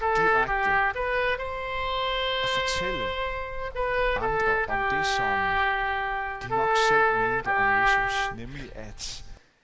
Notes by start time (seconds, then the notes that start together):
0.00 A4
0.47 G4
0.95 B4
1.38 C5
3.74 B4
4.20 A4
4.68 G4
6.49 A4
7.44 G4